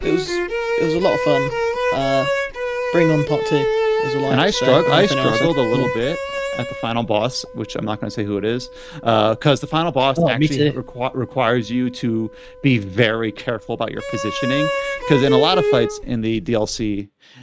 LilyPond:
\new Staff \with { instrumentName = "violin" } { \time 4/4 \tempo 4 = 120 fis'8 f'8 ais'4 b'4 ais'8 b'8 | cis''4 b'4. a'4.~ | a'4 b'4 cis''4 b'4 | cis''2 b'2~ |
b'1~ | b'1~ | b'1 | cis''2 b'8 a'8 gis'4 | }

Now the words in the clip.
It was it was a lot of fun. Uh, bring on part two is all I. and I to say. struggled. I if anyone else has struggled a little more. bit at the final boss, which I'm not going to say who it is, because the final boss Oh, actually too. requi- requires you to be very careful about your positioning. Because in a lot of fights in the DLC,